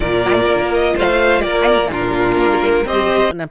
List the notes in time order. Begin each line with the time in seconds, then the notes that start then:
0.00 A#2 F4 A#4 D5
0.46 A#3
0.73 D#5
0.95 A3 C5 F5
1.41 A#3 A#4 D5
1.90 A#2 D4 F4 A#4
2.37 A#3
2.84 C4 G4 C5 D#5